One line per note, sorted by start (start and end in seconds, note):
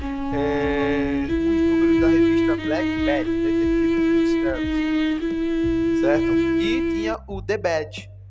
0.00 1.28 C#4
1.28 2.58 E4
2.58 3.23 D#4
3.25 4.54 E4
4.54 5.19 D#4
5.20 7.14 E4